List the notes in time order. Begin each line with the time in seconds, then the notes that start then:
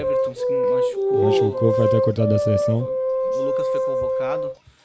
0.00 C5
0.36 B4
0.93 G4
1.52 C5
2.17 D5
2.78 C5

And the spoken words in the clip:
Everton se machucou, Machucou, foi até cortado da seleção. o Lucas foi convocado.